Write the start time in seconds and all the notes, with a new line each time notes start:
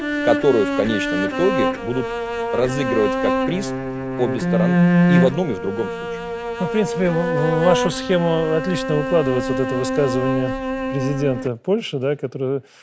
0.00 D4
0.41 C#4
0.87 D4
1.30 C4
1.74 A#3
2.67 C4
3.50 C3
4.40 F3
5.29 A#3
7.07 B3
7.90 C4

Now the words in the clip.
которую в конечном итоге будут разыгрывать как приз обе стороны и в одном, и в другом случае. Ну, в принципе, в вашу схему отлично укладывается вот это высказывание президента Польши, да, который